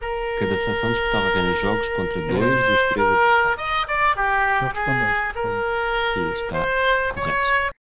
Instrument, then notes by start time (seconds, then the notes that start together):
oboe
0.01 A#4
2.39 C5
2.97 A#4
3.57 D#5
3.87 D5
4.16 G4
4.74 G#4
5.35 A#4
6.53 C5
7.16 C#5